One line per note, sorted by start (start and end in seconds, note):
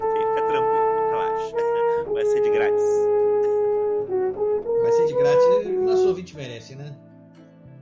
0.00 1.53 A4
1.53 2.04 A#4
2.06 4.08 G#4
4.08 4.34 F#4
4.36 4.62 G#4
4.65 5.11 A#4
5.11 5.62 B4
5.64 6.16 F#4